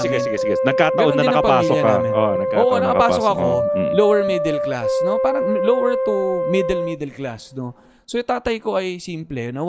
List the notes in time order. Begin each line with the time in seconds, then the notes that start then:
0.00 C#5
0.36 C5
3.33 D5
4.80 C5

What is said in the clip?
Sige, sige, sige. Nagkataon Ganon na ang nakapasok ka. namin. Oh, nagkataon Oo, na nakapasok ako. Mm. Lower middle class, no? Parang lower to middle middle class, no? So yung tatay ko ay simple, no?